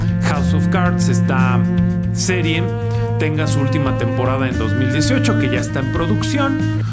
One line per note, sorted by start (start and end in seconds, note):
0.00 2.25 F3
2.25 3.39 A#3
3.39 4.52 C4
4.52 5.65 D4
5.65 6.78 D#4